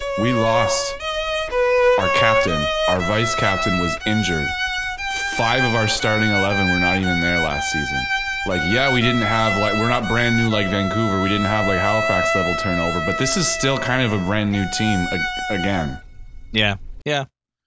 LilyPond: \new Staff \with { instrumentName = "violin" } { \time 4/4 \tempo 4 = 120 cis''2 dis''4 b'4 | cis''4 dis''4 e''2 | fis''2 g''2 | fis''4 g''4 fis''4 g''4~ |
g''4 fis''4 e''2 | fis''4 e''2.~ | e''1~ | e''4 fis''2. | }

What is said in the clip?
we lost our captain our vice captain was injured five of our starting 11 were not even there last season like yeah we didn't have like we're not brand new like vancouver we didn't have like halifax level turnover but this is still kind of a brand new team ag- again Yeah, Yeah.